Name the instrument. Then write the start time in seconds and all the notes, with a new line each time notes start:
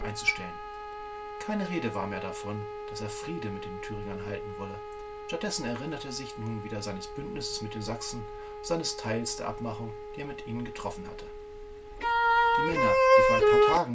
violin
0.00 G#4
12.01 A#4
12.74 C5
13.40 G#4